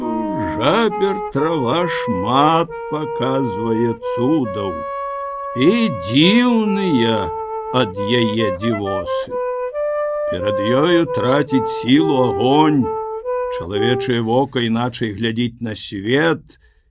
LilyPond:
\new Staff \with { instrumentName = "saxophone" } { \time 4/4 \tempo 4 = 136 dis'2 gis'4 ais'4 | b'2 ais'2~ | ais'4 b'4 cis''2~ | cis''2 b'4 a'4~ |
a'2 b'4 c''8 d''16 e''16 | d''8 c''8 b'4 d''4. c''8~ | c''4 b'4 a'4 g'4~ | g'4 a'4 b'4 g'4 | }